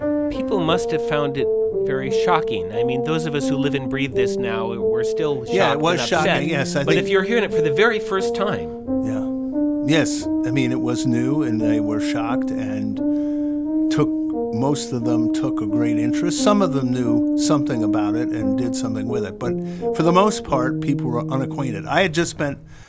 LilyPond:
\new Staff \with { instrumentName = "tuba" } { \time 4/4 \tempo 4 = 88 d'8 c'8 ais4 a8 g8 a4 | ais4 c'4 g4 a4 | ais4 f4 g4 a4 | ais4 c'4 d'4 dis'4~ |
dis'4 d'4 c'4 d'4 | dis'4 ais4 dis'4 d'4 | c'4 d'4 dis'4 c'4 | gis8 f8 ais4 dis2 | }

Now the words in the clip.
People must have found it very shocking. I mean, those of us who live and breathe this now, we're still shocked. Yeah, it was and shocking. Yes, I but if you're hearing it for the very first time, yeah, yes, I mean it was new, and they were shocked and took. Most of them took a great interest. Some of them knew something about it and did something with it, but for the most part, people were unacquainted. I had just spent